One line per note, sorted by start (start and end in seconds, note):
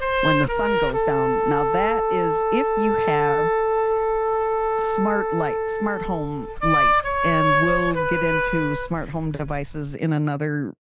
0.00 0.47 C5
0.47 0.92 A#4
0.92 6.55 A4
6.60 7.03 D5
7.03 7.94 C#5
7.94 8.88 B4